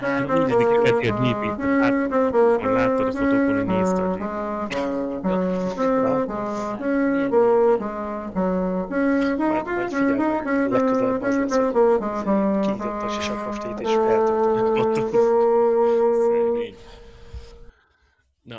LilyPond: \new Staff \with { instrumentName = "bassoon" } { \time 4/4 \tempo 4 = 115 cis'8 c'8 ais4 gis4 cis'4 | c'8 ais8 c'4 cis'4 fis4 | gis4 cis4 fis4 c'4 | gis4 cis'4 ais4 gis4 |
fis4 cis'4 dis'8 f'8 cis'8 dis'8 | cis'8 c'4 cis'8 c'8 ais8 gis8 g8~ | g8 gis2 a4.~ | a4 ais2. | }